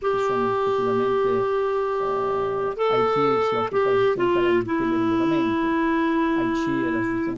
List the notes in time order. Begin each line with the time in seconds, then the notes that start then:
0.02 G4
2.77 A4
3.71 G4
4.17 F4
4.65 E4